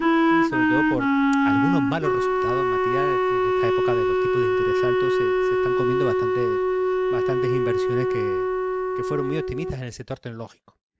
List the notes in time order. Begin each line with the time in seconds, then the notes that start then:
0.00 E4
0.50 D#4
0.96 C#4
2.00 F#4